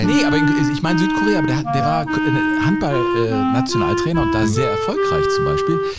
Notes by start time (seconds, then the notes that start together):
0.01 D4
0.82 D#4
1.63 A#3
2.04 D#4
2.89 F4
3.27 C4
3.68 F4
4.10 E4
4.52 A4
4.93 G4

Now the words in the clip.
Äh, nee, aber ich meine Südkorea, aber der, der war Handball-Nationaltrainer und da Mhm. sehr erfolgreich zum Beispiel.